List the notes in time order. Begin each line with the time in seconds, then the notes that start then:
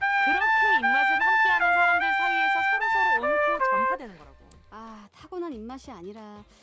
0.00 G5
0.40 A5
0.81 G5
1.19 A5
1.59 F5
2.00 G5
2.80 A5
3.21 D5
3.59 C5